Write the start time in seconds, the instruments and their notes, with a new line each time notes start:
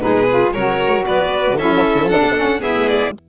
0.00 double bass G#3, saxophone D#4, violin G#4 B4
0.30 saxophone F4
0.52 double bass F#3, saxophone F#4, violin A#4 C#5
1.05 double bass B3, violin B4 D5
1.57 double bass C#4, saxophone E4, violin A4 E5
2.08 saxophone D4, double bass D4, violin F#5
2.35 saxophone C#4
2.60 saxophone B3, double bass E4, violin G#4 E5
2.88 violin D5